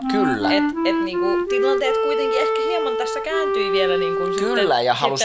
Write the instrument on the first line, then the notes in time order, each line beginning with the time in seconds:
clarinet
0.00 C4
0.37 D4
0.72 E4
1.10 F4
1.46 G4
1.81 A4
3.29 G4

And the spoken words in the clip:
Kyllä. Et, et niinku, tilanteet kuitenkin ehkä hieman tässä kääntyi vielä niinku Kyllä, sitten, ja halusin